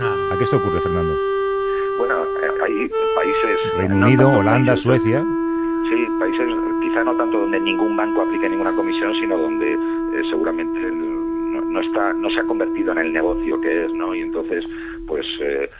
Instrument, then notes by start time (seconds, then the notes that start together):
clarinet
0.00 G4
2.89 A4
3.87 D4
4.84 E4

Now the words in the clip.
no. ¿a qué esto ocurre, Fernando? Bueno, eh, hay países... Reino no Unido, Holanda, países, Suecia. Sí, países quizá no tanto donde ningún banco aplique ninguna comisión, sino donde eh, seguramente no, está, no se ha convertido en el negocio que es, ¿no? Y entonces, pues eh,